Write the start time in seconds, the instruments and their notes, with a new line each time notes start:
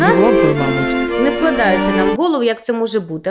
0.00 cello A3, viola E4, violin G4 C5
0.55 viola C4, violin F4 F5
1.08 cello A#3, viola A#3, violin D5
1.38 viola C4
1.63 cello G3, viola D4, violin A#4
1.92 violin A4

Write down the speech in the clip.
нас- Європою, мабуть. Не вкладаються нам в голову, як це може бути.